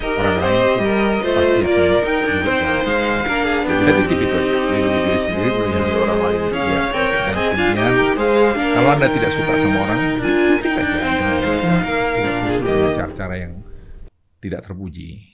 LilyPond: <<
  \new Staff \with { instrumentName = "violin" } { \time 4/4 \tempo 4 = 147 dis''1 | d''4 g''2 f''4~ | f''4 g''4 dis''2~ | dis''1 |
f''4 g''4 gis''4 g''4 | f''2 g''2~ | g''4 gis''4 g''2 | f''2. dis''4 | }
  \new Staff \with { instrumentName = "violin" } { \time 4/4 ais'4 c''4 ais'4 c''4 | ais'2 c''2 | ais'8 gis'8 g'2.~ | g'4 c''2. |
cis''2 dis''8 f''8 dis''8 ais'8 | c''4 ais'2.~ | ais'2. c''4~ | c''4 ais'4. gis'8 g'4 | }
  \new Staff \with { instrumentName = "viola" } { \time 4/4 g'2. f'4~ | f'4 dis'2. | d'2 dis'2~ | dis'4 gis'2.~ |
gis'4 ais'4 gis'8 f'8 g'4 | gis'4 d'4 dis'2~ | dis'4 f'4 dis'2~ | dis'2 d'4 ais4 | }
  \new Staff \with { instrumentName = "cello" } { \time 4/4 dis'8 d'8 c'4 g4 a4 | ais4 dis'8 d'8 c'8 ais8 gis4 | ais4 b4 c'2~ | c'4 gis2. |
cis'4 c'8 ais8 c'8 d'8 dis'4 | gis4 ais4 dis2 | dis'4 d'4 dis'8 d'8 c'8 ais8 | gis8 f8 ais4 ais,4 dis4 | }
>>